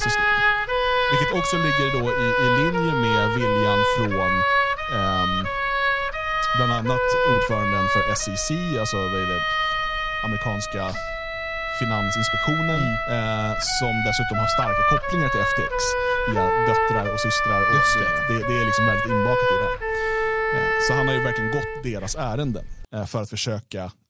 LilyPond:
\new Staff \with { instrumentName = "oboe" } { \time 4/4 \tempo 4 = 88 gis'4 b'4 cis''4 b'4 | ais'4 b'4 cis''4 dis''4 | cis''4 dis''4 b'4 cis''4 | dis''1 |
e''1 | fis''4 e''8 d''8 cis''4 b'4 | a'4 d''2 cis''4 | b'4 a'2. | }